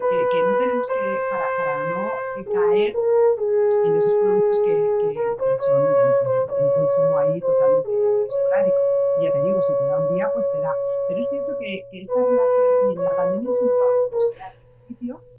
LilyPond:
\new Staff \with { instrumentName = "horn" } { \time 4/4 \tempo 4 = 134 b'2 c''2~ | c''4. gis'4 ais'4 gis'8~ | gis'2.~ gis'8 ais'8 | c''8 cis''4. c''8 cis''4.~ |
cis''8 c''4 gis'4 cis''4.~ | cis''1~ | cis''2. b'4~ | b'4 cis''4 b'4. ais'8 | }